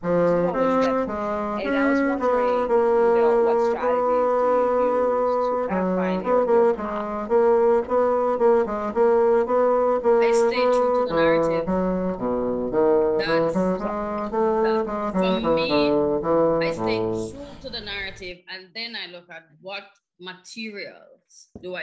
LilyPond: \new Staff \with { instrumentName = "bassoon" } { \time 4/4 \tempo 4 = 111 f4 c'4 gis4 cis'4 | b4 ais2 b4~ | b2~ b8 fis4 b8 | ais8 gis4 ais4 b4 ais8 |
gis8 ais4 b4 ais4 b8~ | b8 e4 fis4 b,4 dis8~ | dis8 e8 fis8 gis4 a4 gis8 | fis8 e8 d4 e4 a,4 | }